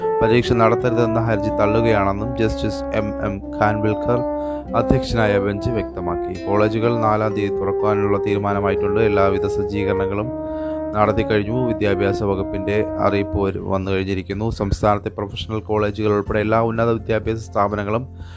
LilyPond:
\new Staff \with { instrumentName = "horn" } { \time 4/4 \tempo 4 = 142 a'4 fis'4 e'4 d'4~ | d'4 cis'2. | d'2. c'4 | b4 e'4 f'4 e'4 |
d'4 g'2. | gis'2. ais'4 | dis'2 cis'4 dis'4 | f'4 dis'2. | }